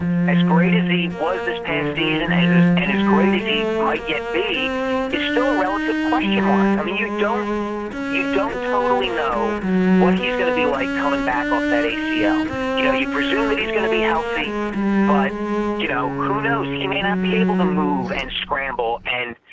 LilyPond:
\new Staff \with { instrumentName = "cello" } { \time 4/4 \tempo 4 = 106 f2 ais4 d8 dis8 | f4 g4 a4 ais4 | c'4 d'4 dis'4 g4 | gis2 cis'4 b4 |
ais8 gis8 fis4 b4 cis'4 | d'4 dis'4 c'4 cis'4 | a4 ais8 gis8 g4 gis4 | cis2 fis2 | }